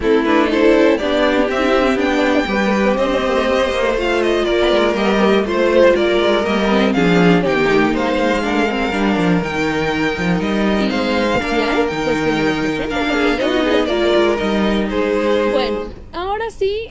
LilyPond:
<<
  \new Staff \with { instrumentName = "violin" } { \time 4/4 \tempo 4 = 121 a'8 b'8 c''4 d''4 e''4 | g''2 dis''2 | f''8 dis''8 d''4 dis''4 c''4 | d''4 dis''4 f''4 g''4 |
f''2. g''4~ | g''4 dis''4 f''2 | g''2 f''4 dis''4 | d''4 dis''4 c''2 | }
  \new Staff \with { instrumentName = "violin" } { \time 4/4 e'4 a'4 g'2~ | g'4 b'4 c''2~ | c''4 ais'2 c''4 | ais'2 gis'4 g'4 |
c''4 ais'2.~ | ais'2 c''4 ais'4~ | ais'2~ ais'8 gis'8 fis'8 gis'8 | ais'2 gis'2 | }
  \new Staff \with { instrumentName = "viola" } { \time 4/4 c'8 d'8 e'4 d'4 c'4 | d'4 g'2. | f'2 g'4 f'4~ | f'4 ais8 c'8 d'4 dis'4~ |
dis'4 d'8 c'8 d'4 dis'4~ | dis'2. d'4 | dis'2 d'4 dis'4 | f'4 dis'2. | }
  \new Staff \with { instrumentName = "cello" } { \time 4/4 a2 b4 c'4 | b4 g4 c'4. ais8 | a4 ais8 gis8 g4 a4 | ais8 gis8 g4 f4 dis4 |
gis2 g8 f8 dis4~ | dis8 f8 g4 gis4 ais4 | dis2 ais4 b4 | ais8 gis8 g4 gis2 | }
>>